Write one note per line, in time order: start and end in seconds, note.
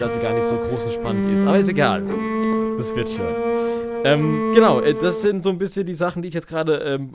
0.00 1.04 A#3
1.04 2.10 G3
2.11 3.15 A3
3.15 4.21 A#3
4.21 5.26 A3